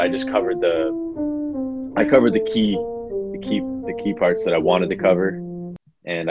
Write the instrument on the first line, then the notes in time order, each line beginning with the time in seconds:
tuba
0.00 C4
0.37 F4
0.75 E4
1.15 D4
1.52 C4
1.95 D4
2.28 A3
2.71 A#3
3.09 G3
3.44 C4
3.82 A#3
4.20 A3
4.59 G3
4.98 F3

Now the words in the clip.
i just covered the i covered the key the key the key parts that i wanted to cover. And